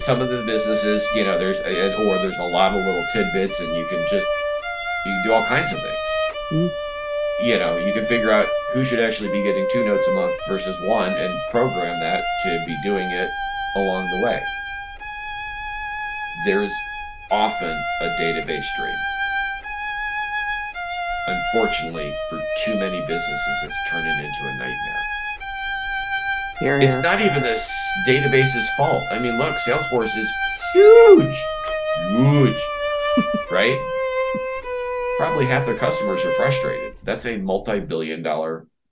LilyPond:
\new Staff \with { instrumentName = "violin" } { \time 4/4 \tempo 4 = 52 d''4. dis''8 f''4 d''4 | f''4 dis''8 d''2~ d''8 | c''4 dis''4 f''4 g''4~ | g''4 gis''2 f''4 |
g''4 gis''4 f''4 dis''4 | f''8 g''8 gis''4 g''4 f''4 | g''4 f''4 g''8 f''8 dis''4 | d''4 c''4 b'4 c''4 | }